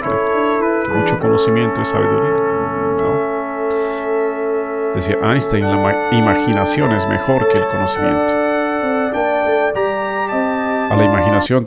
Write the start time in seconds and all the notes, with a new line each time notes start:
0.00 C#4 E4 A4 C#5
0.33 D4
0.59 E4 B4
0.88 E3 D4 G#4
1.19 A3 C#4 A4
2.97 E5
5.60 D4 F#5
6.48 G5
6.78 C#4 E4 A5
7.35 A3 A4 C#5
7.95 D4 D5 F#5
8.82 C4
9.12 A#3 D4 G5
9.44 A3
9.74 G3 G4 A#5
10.28 C4 D#5 A5
10.90 D4 F4 D5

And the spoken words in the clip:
cree, que mucho conocimiento es sabiduría. No. Decía Einstein, la imaginación es mejor que el conocimiento. A la imaginación